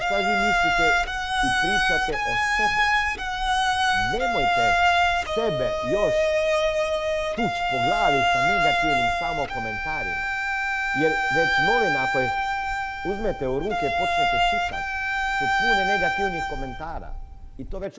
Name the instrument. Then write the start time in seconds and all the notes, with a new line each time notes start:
violin
0.00 F5
1.06 F#5
2.11 G#5
3.18 F#5
4.19 F5
5.26 D#5
7.36 F5
9.49 G5
13.69 F5
14.71 G5